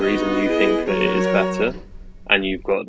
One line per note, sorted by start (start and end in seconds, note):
0.00 0.88 B3
0.00 0.45 D#4
0.00 0.46 F#4
0.00 0.85 D#5
0.45 0.85 E4
0.45 0.86 G#4
0.85 1.72 F#3
0.85 1.69 F#4
0.85 1.71 A#4
0.85 1.71 C#5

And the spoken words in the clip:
reason you think that it is better and you've got